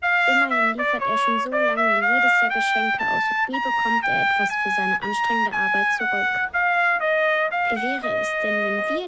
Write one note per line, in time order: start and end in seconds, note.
0.01 0.49 F5
0.49 0.74 E5
0.77 0.99 D5
0.99 1.49 C#5
1.52 1.76 D5
1.76 2.01 E5
2.01 2.50 F5
2.50 2.98 G5
2.98 3.48 A5
3.52 4.02 A#5
4.02 4.49 G5
4.49 4.99 G#5
5.01 5.51 A#5
5.51 5.98 G#5
5.98 6.48 F#5
6.53 7.00 F5
7.00 7.50 D#5
7.51 7.75 F5
7.75 8.00 F#5
8.02 9.02 D#5